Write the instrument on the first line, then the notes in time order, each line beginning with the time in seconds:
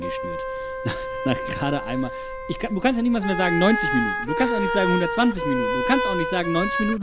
oboe
0.00 C5
3.20 G#4
4.27 A#4
5.37 B4
6.42 C#5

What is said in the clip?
geschnürt. Nach, nach gerade einmal. Kann, du kannst ja niemals mehr sagen 90 Minuten. Du kannst auch nicht sagen 120 Minuten. Du kannst auch nicht sagen 90 Minuten,